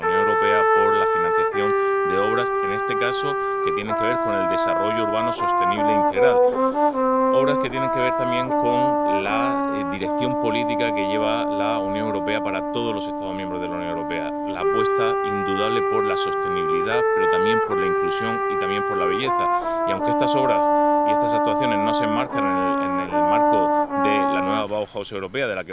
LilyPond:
\new Staff \with { instrumentName = "trombone" } { \time 4/4 \tempo 4 = 78 a'2 g'2~ | g'4 e'2 f'8 d'8 | b8 c'16 d'16 c'4 e'4 d'4 | cis'4 d'2.~ |
d'2. g'4~ | g'2 a'4 g'4~ | g'4 f'8 e'8 d'2~ | d'4 cis'4 d'4 cis'4 | }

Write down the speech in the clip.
Unión Europea por la financiación de obras, en este caso que tienen que ver con el desarrollo urbano sostenible e integral obras que tienen que ver también con la eh, dirección política que lleva la Unión Europea para todos los Estados miembros de la Unión Europea. La apuesta indudable por la sostenibilidad, pero también por la inclusión y también por la belleza. Y aunque estas obras y estas actuaciones no se enmarcan en el, marco de la nueva Bauhaus europea de la que